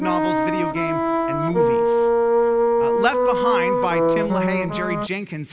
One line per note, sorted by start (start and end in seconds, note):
0.00 0.74 D#4
0.74 1.52 E4
1.53 3.09 A#3
3.09 3.87 B3
3.88 4.27 E3
4.28 4.66 F#3
4.68 5.06 G#3